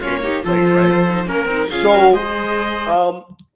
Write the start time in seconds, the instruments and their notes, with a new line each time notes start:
0.00 cello A#3, viola C#4, trumpet F4, violin C#5
0.22 viola D#4, trumpet G4
0.42 cello F3, viola F4, trumpet A4, violin C5
1.09 viola D#4
1.26 cello A#3, viola C#4, trumpet A#4, violin A#4
1.45 cello C4, viola D#4
1.70 cello C#4, viola F4, trumpet G#4, violin F5
1.90 viola F#4, trumpet A#4
2.10 cello G#3, viola G#4, trumpet C5, violin D#5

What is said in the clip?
game is played, right? So um,